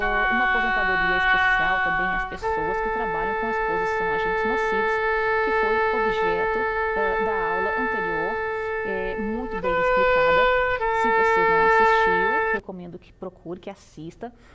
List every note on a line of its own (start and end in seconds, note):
0.00 2.37 F#4
2.42 9.62 A4
9.62 10.79 B4
10.79 12.59 A4